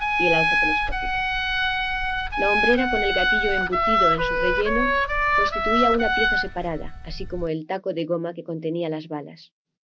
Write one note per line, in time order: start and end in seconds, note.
0.00 0.91 G#5
0.91 2.29 F#5
2.31 2.77 G#5
2.77 3.69 F#5
3.71 4.17 E5
4.17 4.63 B4
4.64 5.07 C#5
5.07 5.51 D5
5.51 5.97 E5
5.99 6.45 F#5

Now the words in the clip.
y el alza telescópica. La hombrera con el gatillo embutido en su relleno constituía una pieza separada, así como el taco de goma que contenía las balas.